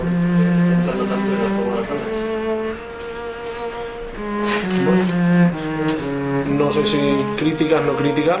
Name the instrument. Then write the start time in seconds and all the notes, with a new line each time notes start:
cello
0.01 F3
0.91 G3
1.85 A3
2.74 A#3
4.16 G#3
4.62 F#3
5.07 F3
5.52 D#3
6.00 C#3
6.46 G#3
7.41 A#3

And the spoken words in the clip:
eh, centrando tanto en las bandas? Bueno, no sé si críticas, no críticas,